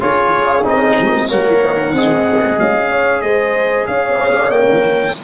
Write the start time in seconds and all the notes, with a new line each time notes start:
0.00 C#4 F4 G#4 C#5
0.63 C4 D#4 D#5
1.28 A#3 A#4 C#5 F#5
1.92 C4 G#4 D#5
2.59 C#4 F5
2.91 C#5
3.21 G#3 C5 D#5
3.87 C#4 C#5 F5
4.49 A#3 A#4 G5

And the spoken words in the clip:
pesquisada para justificar o uso de maconha. É uma droga muito difícil